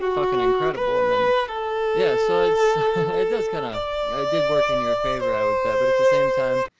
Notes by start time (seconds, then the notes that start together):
0.00 F#4
0.75 B4
1.47 A4
3.73 D5
5.20 C5